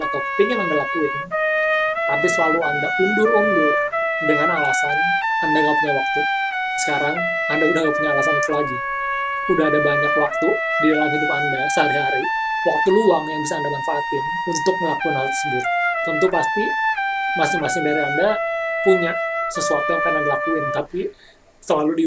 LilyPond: \new Staff \with { instrumentName = "trumpet" } { \time 4/4 \tempo 4 = 92 cis''2 dis''4 e''4 | fis''4 d''4 e''4 fis''8 g''8 | a''4 g''4 fis''4 e''4 | d''4 cis''4.~ cis''16 d''4 e''16~ |
e''8. fis''4 g''4 a''4 ais''16~ | ais''2. g''4 | f''8 e''8 a''4 g''4 fis''4 | e''2 d''2 | }